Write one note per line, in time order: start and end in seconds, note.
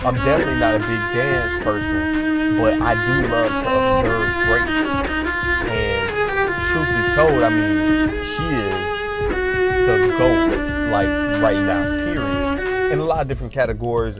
0.01 0.17 C4
0.17 0.37 C#4
0.43 0.80 D#4
0.80 1.61 F4
1.62 2.82 D#4
2.82 3.23 F4
3.27 3.47 D#4
3.47 3.64 C#4
3.64 4.04 C4
4.07 4.67 F4
4.67 4.85 D#4
4.85 5.05 C#4
5.07 5.25 D#4
5.25 5.65 F4
5.68 6.08 A#4
6.08 6.29 G#4
6.29 6.47 G4
6.47 7.28 F4
7.31 8.08 D#4
8.08 9.30 G#4
9.32 10.09 F#4
10.09 10.49 E4
10.54 12.16 D4
12.16 12.57 C#4
12.57 12.98 F#4